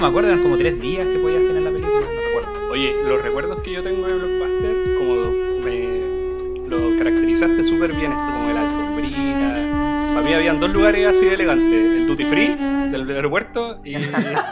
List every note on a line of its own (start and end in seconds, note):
0.00 0.79 F4
0.81 1.82 F#4
1.82 2.03 G#4
2.05 2.43 A#4
2.43 3.64 G#4
3.66 6.70 F#4
6.70 7.90 E4
7.90 9.12 D4
9.13 9.53 C#4
9.54 10.75 D4
10.75 10.93 E4
10.93 11.34 F#4
11.37 12.18 E4
12.18 12.57 D4
12.57 12.97 C#4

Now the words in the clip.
me acuerdo, eran como tres días que podías tener la película, no recuerdo. Oye, los recuerdos que yo tengo de Blockbuster, como me lo caracterizaste súper bien, esto como de la alfombrita. Para mí habían dos lugares así de elegantes, el Duty Free del aeropuerto y,